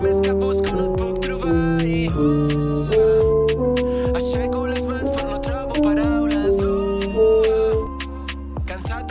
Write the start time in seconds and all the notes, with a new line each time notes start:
0.00 G3
0.71 F#3
1.42 E3
2.15 D3
2.88 A3
3.57 B3
5.02 C#4
5.73 D4
6.42 G3
7.14 A3